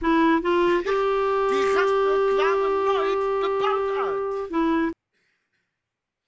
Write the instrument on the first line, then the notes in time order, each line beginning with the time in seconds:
clarinet
0.01 E4
0.42 F4
0.84 G4
4.50 E4